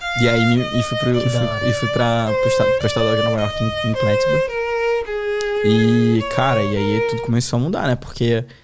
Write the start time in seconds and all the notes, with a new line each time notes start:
0.00 F5
0.57 D#5
1.13 D5
2.26 C5
2.80 D5
3.38 D#5
3.94 C5
4.48 A#4
5.06 G#4
6.19 C#5
6.75 A#4